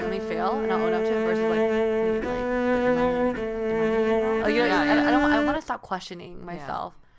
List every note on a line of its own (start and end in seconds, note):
0.00 2.22 A3
2.24 3.35 B3
3.35 4.45 A3
4.45 5.56 D4